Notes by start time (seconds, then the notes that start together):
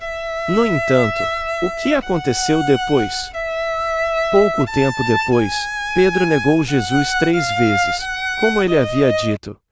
0.00 E5
2.02 F#5
3.33 E5
4.66 A5
5.32 G#5
6.67 F#5
7.33 F5
7.99 F#5
8.67 D#5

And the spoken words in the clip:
No entanto, o que aconteceu depois? Pouco tempo depois, Pedro negou Jesus três vezes, como ele havia dito,